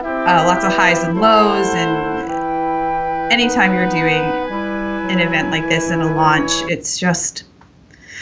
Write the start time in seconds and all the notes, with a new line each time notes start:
0.00 C4 E4 G4 E5
0.60 B3
1.12 A3 C5 F#5
2.26 E3 B4 G5
3.38 B3 D#4 F#5
4.44 G3 E4 G#5
5.02 F#3
5.60 E3
6.16 C#5